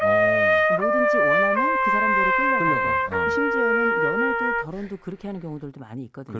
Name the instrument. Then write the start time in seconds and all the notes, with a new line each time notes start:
trumpet
0.00 D#5
0.80 D5
1.55 C5
3.12 A#4